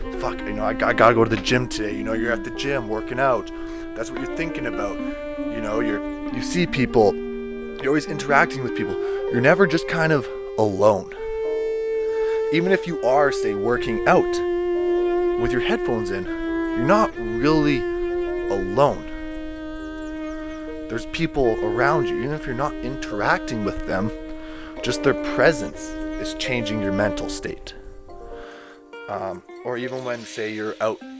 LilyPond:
\new Staff \with { instrumentName = "viola" } { \time 4/4 \tempo 4 = 70 c'2 e'2~ | e'4 d'2. | g'1~ | g'4 a'2 g'4 |
f'2. e'4 | f'2 dis'2~ | dis'4 f'4 dis'2~ | dis'4 d'4 dis'4 d'4 | }